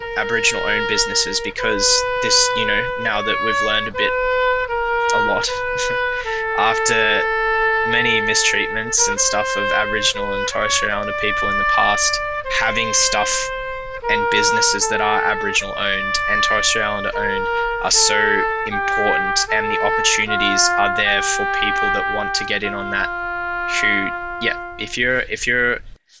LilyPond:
\new Staff \with { instrumentName = "oboe" } { \time 4/4 \tempo 4 = 77 ais'2 b'2 | cis''4 b'4 ais'4 b'4 | a'2.~ a'8 ais'16 c''16~ | c''4 b'8 cis''8 d''2 |
c''2 ais'4 a'4 | d''2 ais'4 a'4 | g'4 a'4 f'4 g'4~ | g'4 f'2. | }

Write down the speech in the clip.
Aboriginal owned businesses, because this, you know, now that we've learned a bit, a lot after many mistreatments and stuff of Aboriginal and Torres Strait Islander people in the past having stuff and businesses that are Aboriginal owned and Torres Strait Islander owned are so important, and the opportunities are there for people that want to get in on that. Who, yeah, if you're if you're